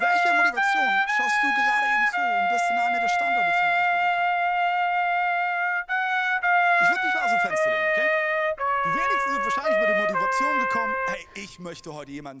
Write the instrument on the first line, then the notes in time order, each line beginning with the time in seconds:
trumpet
0.00 F5
0.55 G5
1.06 G#5
2.12 F5
5.88 F#5
6.42 F5
6.95 F#5
7.22 F5
7.49 D#5
8.58 C#5
9.63 D#5
10.13 C5